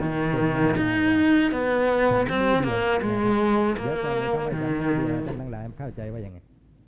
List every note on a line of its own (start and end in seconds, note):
0.00 0.75 D#3
0.76 1.51 D#4
1.51 2.26 B3
2.29 2.63 C4
2.63 3.00 A#3
3.01 3.76 G#3
3.77 4.51 A#3
4.51 5.26 D#3